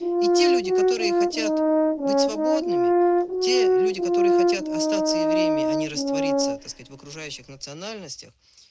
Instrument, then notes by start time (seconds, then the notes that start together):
horn
0.00 F4
0.63 F#4
0.98 F4
1.33 D#4
1.97 C#4
2.30 D#4
2.61 F4
3.28 F#4
3.97 F4
4.58 D#4
5.93 C#4